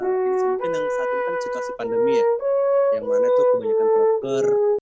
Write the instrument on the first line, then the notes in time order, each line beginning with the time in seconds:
horn
0.00 F#4
0.59 B4
1.80 A#4
2.39 C#5
3.01 B4
3.61 A4
4.22 G#4